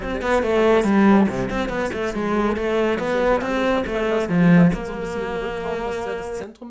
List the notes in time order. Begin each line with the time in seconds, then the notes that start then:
0.01 C4
0.21 B3
0.42 A3
0.84 G3
1.28 C3
1.49 C4
1.69 B3
1.93 A3
2.14 G#3
2.56 A3
2.98 B3
3.41 C4
3.86 A3
4.29 F3
4.73 A#3